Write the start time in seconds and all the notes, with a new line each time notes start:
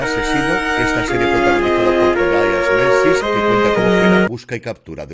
0.00 D#4 A#4 F#5
1.07 C#4 F4 G#4 F5
1.60 C4 D#5
2.15 A#3 A#4 C#5
2.67 F#4
3.20 G#3 G#4 C5 D#5
3.75 F#3 A#4